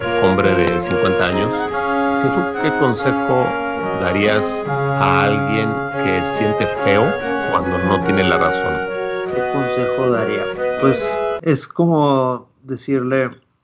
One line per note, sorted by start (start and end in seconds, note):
0.00 0.42 A#3
0.00 1.27 F4
0.00 0.61 A#4
0.00 0.40 C#5
0.40 0.84 F3
0.40 0.82 C5
0.64 0.85 A4
0.82 1.26 A#3
0.82 1.28 A#4
0.82 1.25 C#5
1.25 1.68 C4
1.25 1.68 D#4
1.25 3.37 G#4
1.25 1.46 D#5
1.51 1.58 F5
1.58 1.69 F#5
1.68 2.52 C#4
1.68 2.54 C#4
1.68 2.53 F5
2.53 2.96 C4
2.53 2.95 D#4
2.53 2.95 F#5
2.95 4.22 C#4
2.95 3.36 C#4
2.95 3.80 F5
3.36 3.78 A#3
3.36 4.21 A#4
3.80 4.23 F#3
3.80 4.66 D#5
4.22 4.65 G#3
4.22 4.64 C4
4.22 5.92 G#4
4.64 5.91 C#3
4.64 5.91 C#4
4.64 6.33 F5
5.91 6.33 C#4
5.91 7.19 G#4
5.91 6.56 C#5
6.33 6.77 G#3
6.33 6.75 D#5
6.56 6.76 C5
6.76 6.98 C#4
6.76 7.60 C#5
6.76 7.18 F5
6.98 7.19 B3
7.18 7.39 A#3
7.18 8.87 C#4
7.18 7.61 F#5
7.39 7.59 G#3
7.59 7.80 F#3
7.59 8.02 B4
7.59 8.03 G#5
7.81 8.02 F3
8.02 9.30 F#3
8.02 8.22 A#4
8.02 8.87 F#5
8.22 8.43 G#4
8.44 9.29 A#4
8.87 10.98 F#4
8.87 9.26 C#5
9.26 10.12 B3
9.26 10.13 B4
9.26 10.11 D#5
10.12 10.55 F#3
10.12 10.55 A#4
10.12 10.56 C#5
10.56 10.78 B3
10.56 11.40 B4
10.56 10.98 D#5
10.80 10.98 A#3
10.98 11.40 G#3
10.98 11.40 G#4
10.98 11.40 E5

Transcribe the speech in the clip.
hombre de 50 años. ¿Tú qué consejo darías a alguien que siente feo cuando no tiene la razón? ¿Qué consejo daría? Pues es como decirle,